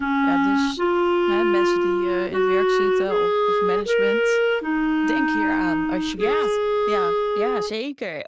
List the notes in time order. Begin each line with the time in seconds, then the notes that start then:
0.00 C#4
0.77 F4
2.30 F#4
3.06 G#4
3.85 A#4
4.61 D#4
6.17 G#4